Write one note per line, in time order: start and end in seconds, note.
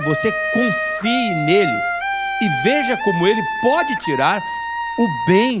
0.00 1.00 D#5
1.04 2.00 F5
2.00 2.99 G5
2.99 3.99 A5
4.03 5.50 A#5